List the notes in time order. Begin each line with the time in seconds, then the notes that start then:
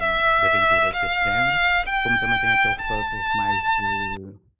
0.00 E5
0.93 F5
1.85 G5
2.78 A5